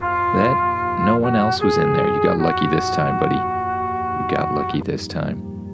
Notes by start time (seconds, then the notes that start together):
0.01 F4
1.23 F#4
1.60 G#4
2.39 F#4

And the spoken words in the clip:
that no one else was in there. You got lucky this time, buddy. You got lucky this time.